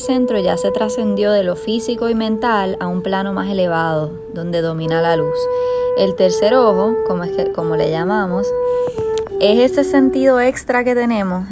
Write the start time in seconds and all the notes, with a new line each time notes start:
0.00 B4
1.37 A4
4.81 B4
6.17 A4
7.21 G4
7.57 A4
7.92 F#4
8.29 B4
8.93 A4
9.29 G4
9.64 F#4